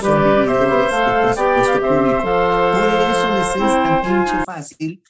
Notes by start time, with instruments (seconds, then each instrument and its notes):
0.00 bassoon G3, clarinet G4, oboe B4, flute D5
0.45 bassoon C4, oboe C5, flute E5
0.68 bassoon B3
0.90 bassoon A3, clarinet A4, flute F5
1.35 bassoon B3, clarinet G4, oboe D5, flute G5
1.66 flute F5
1.80 bassoon C4, oboe C5, flute E5
2.22 bassoon F3, clarinet A4, flute F5
3.57 bassoon C4, clarinet E4, flute G5
4.02 clarinet F4, bassoon F4, flute G#5
4.25 clarinet D#4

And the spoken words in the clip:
son vividores del presupuesto público. Por eso les es tan pinche fácil